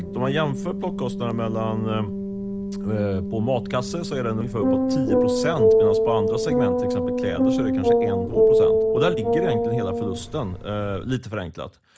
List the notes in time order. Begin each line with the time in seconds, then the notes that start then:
0.00 G3
4.61 C4
5.09 B3
5.56 A3
6.48 B3
7.37 C4
7.82 A#3
8.34 A3
9.23 A#3